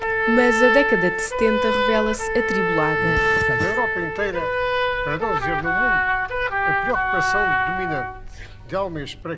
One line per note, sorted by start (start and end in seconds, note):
0.00 1.29 A4
1.30 2.17 B4
2.18 4.33 A4
4.33 5.19 B4
5.20 5.40 A4
5.40 5.62 G4
5.64 6.28 F#4
6.29 6.50 B4
6.50 6.93 G4
6.93 8.22 F#4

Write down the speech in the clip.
Mas a década de 70 revela-se atribulada. Na Europa inteira, para não dizer no mundo, a preocupação dominante de há um mês para